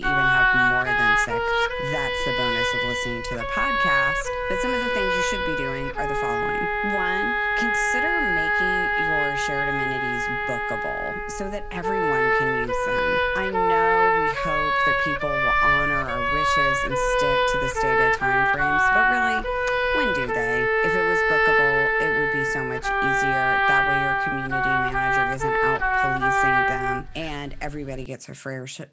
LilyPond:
\new Staff \with { instrumentName = "oboe" } { \time 4/4 \tempo 4 = 71 fis'4 gis'8 ais'8 b'2 | cis''4 b'2 gis'4~ | gis'1~ | gis'2 a'4 b'4 |
a'4 cis''4 d''4 cis''4 | b'4 a'8 g'8 fis'4 b'4 | a'2. g'4~ | g'4 fis'8 g'8 a'8 fis'8 g'4 | }